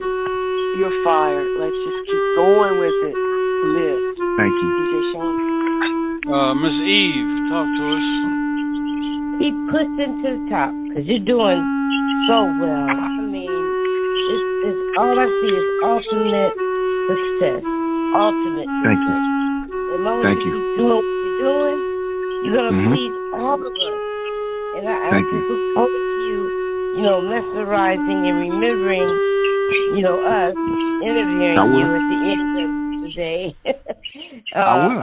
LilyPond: \new Staff \with { instrumentName = "clarinet" } { \time 4/4 \tempo 4 = 58 fis'2 g'4 fis'4 | f'4 e'4 d'2~ | d'2. cis'4~ | cis'4 fis'4. g'4 a'8 |
fis'4 e'4 cis'4 fis'4~ | fis'2. gis'4 | fis'2~ fis'8. e'16 d'8 e'16 fis'16 | g'4 fis'8 e'8 d'2 | }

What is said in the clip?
You're fired. Let's just keep going with it. Lit. Thank you. DJ Sean. Uh, Miss Eve, talk to us. Keep pushing to the top because you're doing so well. I mean, it's it's all I see is ultimate success. Ultimate success. Thank success. you. As long Thank as you, you. keep doing what you're doing, you're gonna Mhm. please all of us. And I, I Thank just look forward to you, you know, mesmerizing and remembering, you know, us interviewing you at the end of the day uh, I will.